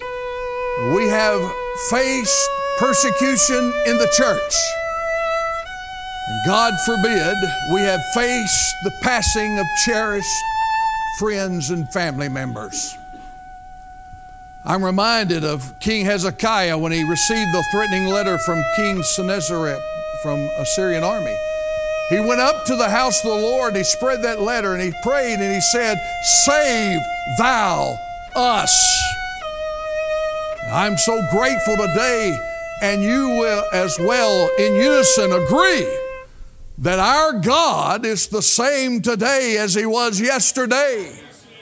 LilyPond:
\new Staff \with { instrumentName = "violin" } { \time 4/4 \tempo 4 = 53 b'2 cis''4 d''4 | e''4 fis''2. | gis''4 a''4 fis''2~ | fis''2. gis''4 |
e''8. dis''2.~ dis''16~ | dis''2 f''2~ | f''4 fis''4 dis''4 e''4~ | e''4 dis''4 c''2 | }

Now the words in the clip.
We have faced persecution in the church. And God forbid we have faced the passing of cherished friends and family members. I'm reminded of King Hezekiah when he received the threatening letter from King Sennacherib from a Syrian army. He went up to the house of the Lord he spread that letter and he prayed and he said, Save thou us. I'm so grateful today, and you will as well in unison agree that our God is the same today as He was yesterday.